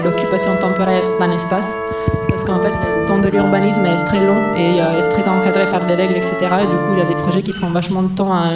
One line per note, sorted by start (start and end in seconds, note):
0.00 0.84 G#3
0.00 2.47 E4
0.00 0.82 B4
0.00 0.85 E5
0.84 2.48 A3
0.84 4.12 A4
0.84 2.48 C#5
2.48 2.89 F3
2.48 3.29 A3
2.48 3.30 D5
2.91 3.30 E3
3.29 4.12 D3
3.29 6.16 D4
3.29 4.14 F5
4.12 4.92 G3
4.12 4.94 A#4
4.12 4.54 E5
4.54 4.75 F5
4.77 4.93 G5
4.92 6.57 A3
4.92 7.41 A4
4.92 5.75 F5
5.77 6.60 E5
6.20 6.60 C#4
6.59 7.41 D3
6.59 7.42 F4
6.59 7.42 D5